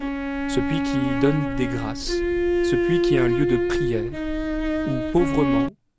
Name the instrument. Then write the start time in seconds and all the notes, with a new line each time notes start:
viola
0.00 C#4
2.08 F4
4.11 D#4
5.17 C#4